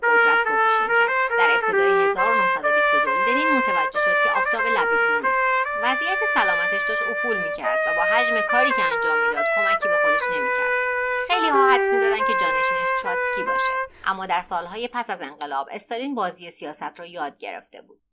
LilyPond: \new Staff \with { instrumentName = "trumpet" } { \time 4/4 \tempo 4 = 138 ais'4 a'4 ais'8 c''8 ais'8. a'16 | g'4 c''4 d''4 c''4~ | c''4 d''4 c''16 d''16 c''8 ais'4 | c''4 d''2.~ |
d''4. dis''2 d''8 | c''8 ais'4 e''4 d''4 b'8~ | b'2 a'8 g'4. | c''2 b'4 c''4 | }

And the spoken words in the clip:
قدرت position کرد. در ابتدای 1922 لنین متوجه شد که آفتاب لب بومه. وضعیت سلامتش داشت افول می‌کرد و با حجم کاری که انجام می‌داد کمکی به خودش نمی‌کرد. خیلی ها حدس می‌زدن که جانشینش تراتسکی باشه. اما در سالهای پس از انقلاب استالین بازی سیاست را یاد گرفته بود.